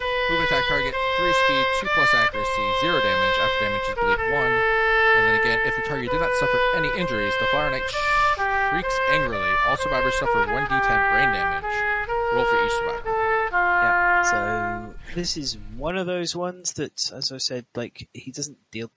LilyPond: \new Staff \with { instrumentName = "oboe" } { \time 4/4 \tempo 4 = 129 b'2 c''2 | d''4 c''2.~ | c''8 ais'8 a'2.~ | a'4 b'2 c''4~ |
c''4 d''4 g'4 c''4 | d''4 c''4 ais'8 gis'8 g'4~ | g'4 gis'4 ais'2 | a'4 f'2. | }